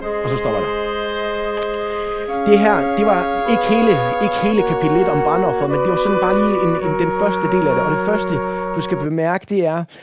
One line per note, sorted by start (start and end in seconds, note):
0.00 2.26 G#3
0.00 4.54 G#4
0.00 2.26 C5
0.00 2.27 D#5
2.26 3.40 C#4
2.26 5.67 C#5
2.26 4.53 F5
3.43 4.54 B3
4.54 5.67 A#3
4.54 9.06 F#4
4.54 5.68 F#5
5.67 6.80 B3
5.67 6.81 B4
5.67 6.79 D5
6.79 9.06 F#3
6.79 9.06 A#4
6.79 9.06 C#5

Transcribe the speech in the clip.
Og så stopper der det her, det var ikke hele, ikke hele kapitel 1 om brandofferet, men det var sådan bare lige en, en, den første del af det. Og det første, du skal bemærke, det er,